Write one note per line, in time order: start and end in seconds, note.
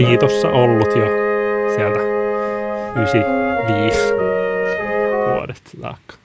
0.00 2.94 G#3
0.00 3.56 G#4
0.00 2.95 C5
0.00 2.94 D#5
2.94 3.25 C#4
2.94 4.81 C#5
2.94 4.17 F5
3.25 3.55 C4
3.55 3.86 A#3
3.55 4.77 A#4
3.90 4.18 G#3
4.17 4.80 F#3
4.17 5.39 D#5
4.77 5.39 G#3
4.77 5.08 G#4
4.77 5.39 C5
5.11 5.39 F#4